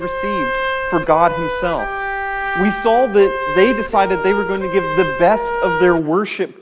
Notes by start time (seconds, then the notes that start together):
0.00 C5
1.06 B4
1.76 G4
3.17 C5
3.91 A#4
4.59 C5
5.29 A#4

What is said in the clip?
received for God himself. We saw that they decided they were going to give the best of their worship